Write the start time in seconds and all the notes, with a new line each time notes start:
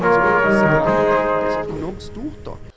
0.00 A#3 F4 A#4 C#5
0.24 G#3
0.43 G3 D#4
0.64 D#3
0.84 G#3 G#4 C5